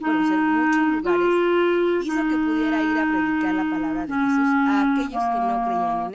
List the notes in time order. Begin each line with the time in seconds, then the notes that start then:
0.00 D#4
1.03 F4
2.05 D#4
4.07 C#4
5.11 A#3